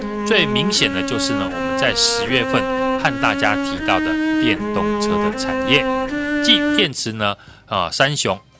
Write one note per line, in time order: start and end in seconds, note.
0.00 0.76 G#3
0.76 1.51 C#4
1.51 1.88 C4
1.88 2.26 A#3
2.29 3.01 C4
3.01 3.77 C#4
3.78 4.54 D#4
4.58 5.33 G#3
5.33 6.09 C4
6.09 6.85 D4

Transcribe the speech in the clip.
最明显的就是呢，我们在十月份和大家提到的电动车的产业，即电池呢啊、呃、三雄。